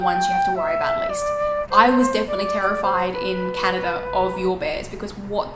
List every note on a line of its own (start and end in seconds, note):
0.00 0.56 G5
0.56 1.09 E5
1.09 1.66 D5
1.70 2.27 C5
2.27 2.82 D5
2.82 3.11 C5
3.11 4.54 B4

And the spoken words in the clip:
ones you have to worry about least. I was definitely terrified in Canada of your bears because what